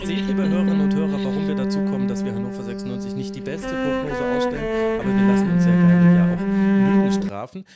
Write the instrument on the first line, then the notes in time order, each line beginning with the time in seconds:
cello
0.02 G3
3.62 C4
4.09 B3
4.55 A3
5.03 G3
5.45 F3
6.36 G3